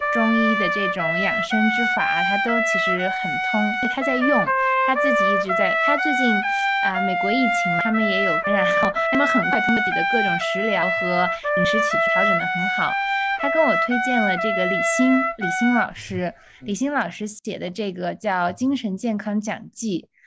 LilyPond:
\new Staff \with { instrumentName = "trumpet" } { \time 4/4 \tempo 4 = 121 d''2 e''4 fis''4 | g''4 e''4 fis''2 | e''8 d''8 c''4 d''4 e''4 | fis''4 g''4 f''2 |
e''4 d''4 e''4 fis''4 | g''4 e''2 d''4 | e''4 fis''4 g''4 e''4 | fis''4 e''2 fis''4 | }